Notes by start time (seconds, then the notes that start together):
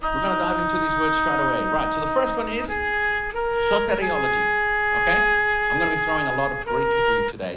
0.01 D#4
2.68 G#4
3.34 A#4
4.01 G#4
6.65 A#4